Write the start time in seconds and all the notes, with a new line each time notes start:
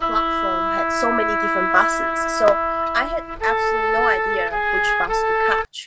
0.00 E4
3.40 A4
4.51 G#4
5.07 A4